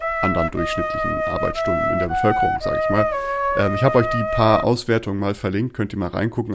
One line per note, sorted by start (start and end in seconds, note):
0.00 0.51 E5
0.55 1.54 D#5
1.54 2.06 E5
2.07 2.59 F#5
2.60 3.12 D#5
3.12 3.61 C#5
3.61 4.65 D#5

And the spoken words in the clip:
anderen durchschnittlichen Arbeitsstunden in der Bevölkerung, sage ich mal. Ähm, ich habe euch die paar Auswertungen mal verlinkt, könnt ihr mal reingucken.